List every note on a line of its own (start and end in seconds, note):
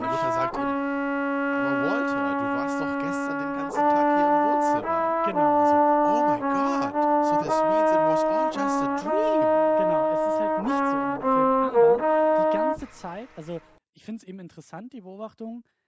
0.00 0.53 E4
0.55 3.73 C#4
3.75 4.81 D4
4.82 5.33 E4
5.33 6.39 D4
6.39 6.92 C#4
6.92 7.45 D4
7.48 8.54 D#4
8.54 9.04 C#4
9.04 10.63 D#4
10.67 11.20 C#4
11.21 11.72 C4
11.72 11.98 A#3
11.99 12.78 D#4